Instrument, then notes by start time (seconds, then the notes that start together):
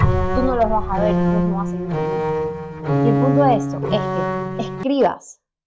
double bass
0.00 F#3
0.95 F3
1.92 D#3
2.87 C#3
3.87 F#3